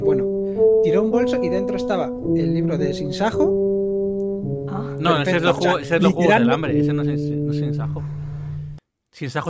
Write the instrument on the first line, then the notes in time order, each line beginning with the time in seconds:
tuba
0.00 G3
0.55 A3
1.11 B3
2.24 E3
2.76 F#3
3.32 G3
4.42 C#3
6.67 D3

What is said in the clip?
Bueno, tiró un bolso y dentro estaba el libro de Sinsajo. Ah, No, ese es Perfecto, los, o sea, juegos, ese es los juegos del hambre, ese no es, no es Sinsajo. Sinsajo